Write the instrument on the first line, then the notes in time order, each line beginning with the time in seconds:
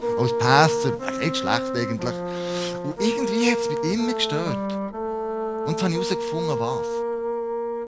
bassoon
0.00 A#3
0.97 C4
1.97 F3
2.96 A#3
3.96 A3
4.44 G3
4.91 A3
5.92 A#3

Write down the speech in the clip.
als Pastor, nicht schlecht eigentlich. Und irgendwie hat es mich immer gestört. Und dann habe ich herausgefunden, was.